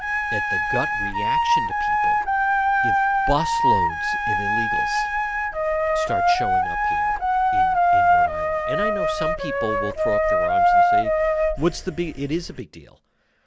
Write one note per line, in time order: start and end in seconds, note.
0.00 1.10 G#5
1.13 1.68 A#5
1.69 2.24 G#5
2.25 3.35 G5
3.37 3.88 A#5
3.88 5.52 G#5
5.52 6.07 D#5
6.08 6.34 F5
6.34 6.62 F#5
6.62 7.17 G#5
7.19 7.74 F#5
7.74 8.27 F5
8.27 9.37 D#5
9.38 9.93 C#5
9.95 10.48 D#5
10.48 11.03 F5
11.03 11.57 D#5